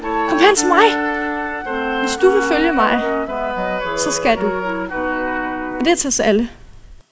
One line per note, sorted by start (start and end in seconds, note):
0.00 0.54 A3
0.00 0.55 E4
0.00 0.55 C#5
0.00 0.27 A5
0.27 0.54 G5
0.54 1.64 D4
0.54 1.65 D4
0.54 1.64 A4
0.54 2.73 F#5
1.64 2.18 A3
1.64 2.17 C4
1.64 2.17 C5
2.17 2.73 A#3
2.17 2.72 C#4
2.17 3.26 F#4
2.73 2.99 B3
2.73 3.00 B3
2.73 3.25 D#5
2.99 3.26 A#3
2.99 3.26 C#4
3.25 3.54 G#3
3.25 3.81 B3
3.25 4.35 B4
3.25 3.53 E5
3.55 3.82 F#3
3.55 3.79 D#5
3.79 4.37 E3
3.79 4.34 G#4
3.79 4.88 C#5
4.34 4.91 F#3
4.34 4.61 F#4
4.34 4.89 A#4
4.63 4.89 E4
4.89 6.01 B2
4.89 5.99 D#4
4.89 5.98 F#4
4.89 5.99 B4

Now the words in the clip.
kom hen til mig. Hvis du vil følge mig, så skal du. Og det er til os alle.